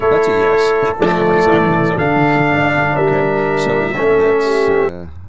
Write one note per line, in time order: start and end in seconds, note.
0.00 0.98 A3
0.00 0.96 E4
0.00 2.95 A4
0.00 0.97 C#5
0.99 1.45 F3
0.99 1.96 A3
0.99 1.98 D5
1.45 1.94 E3
1.96 2.95 D3
1.96 3.93 D4
1.96 2.96 F5
2.95 3.95 G3
2.95 3.93 A#4
2.95 4.89 E5
3.94 4.89 A3
3.94 4.89 C#4
3.94 4.44 A4
4.44 4.89 G4